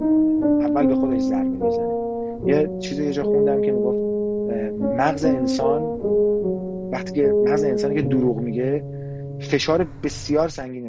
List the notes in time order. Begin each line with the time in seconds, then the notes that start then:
0.00 D#4
0.41 D4
0.79 C4
1.60 A#3
2.43 F#3
3.20 G#3
4.80 C#4
5.23 C4
5.59 A#3
6.02 G#3
6.41 F#3
7.21 G#3
8.02 C#3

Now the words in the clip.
می‌کنه. اول به خودش ضربه می‌زنه. یه چیزی یه جا خوندم که می‌گفت مغز انسان وقتی که مغز انسانی که دروغ میگه فشار بسیار سنگینی